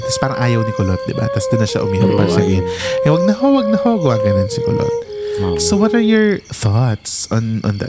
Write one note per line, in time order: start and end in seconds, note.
0.00 1.12 C5
1.12 1.40 C#5
1.40 1.68 C5
1.68 2.24 A#4
2.24 2.50 G#4
2.50 2.78 A#4
2.81 3.35 C5
3.35 3.92 C#5
3.93 4.48 C5
4.48 5.04 A#4
5.04 6.16 G#4